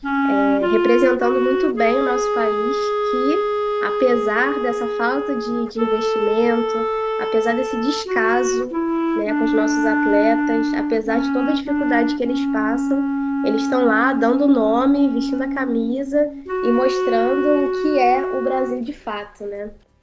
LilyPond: \new Staff \with { instrumentName = "clarinet" } { \time 4/4 \tempo 4 = 102 cis'4 f'4 fis'4 gis'4~ | gis'1~ | gis'4.~ gis'16 a'2~ a'16~ | a'4.~ a'16 fis'4 e'4 d'16~ |
d'2~ d'8. cis'4 d'16~ | d'8. cis'2.~ cis'16~ | cis'1 | fis'1 | }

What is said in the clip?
é, representando muito bem o nosso país, que apesar dessa falta de, de investimento, apesar desse descaso né, com os nossos atletas, apesar de toda a dificuldade que eles passam, eles estão lá dando nome, vestindo a camisa e mostrando o que é o Brasil de fato, né?